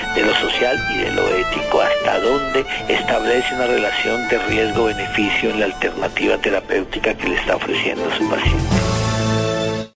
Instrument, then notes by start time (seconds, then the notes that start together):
violin
0.00 F#5
0.52 G5
1.05 F#5
1.30 E5
1.58 D5
2.11 E5
2.64 F#5